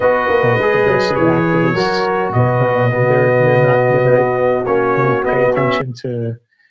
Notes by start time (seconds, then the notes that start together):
0.00 B3 F#4 B4 D#5
0.28 A#3
0.58 G#3 G#4
0.87 F#3
1.15 E3 C#5
1.74 F#3 F#4 A#4
2.33 B2 B4 D#5
2.90 B3 F#4
4.06 B3
4.65 A#3 C#4 C#5
5.22 B3 D#5
5.54 C#4 E5